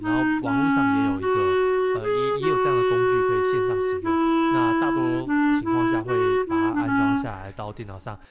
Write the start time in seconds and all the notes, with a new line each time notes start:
0.00 D#4
0.42 C#4
1.19 F#4
2.00 G#4
2.39 F#4
4.01 E4
5.24 D4
5.62 E4
6.05 F#4
6.46 E4
6.72 D4
6.83 C#4